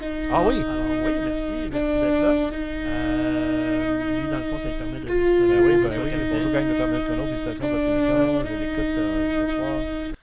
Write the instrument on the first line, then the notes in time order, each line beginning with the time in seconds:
viola
0.00 D#4
1.72 D4
2.51 D#4
5.07 F4
5.89 D#4
7.61 D4
8.43 D#4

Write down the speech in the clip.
Ah Alors- oui? Alors oui, merci, merci d'être là. Euh, lui, dans le fond, ça lui permet de se donner Ben oui, ben oui. Bonjour, gang de 30 minutes chrono. Félicitations pour votre émission. Exact. Je l'écoute euh, le soir.